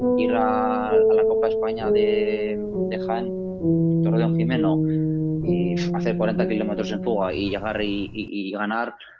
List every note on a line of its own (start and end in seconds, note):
0.00 0.88 B3
0.88 1.79 A3
1.82 2.73 G#3
2.73 3.60 F#3
3.60 4.51 E3
4.51 5.42 D#3
5.46 6.36 F3
6.36 7.26 F#3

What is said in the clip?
ir a, la Copa España de, de Jaén, Torreón Jimeno, y hacer 40 kilómetros en fuga y llegar y ganar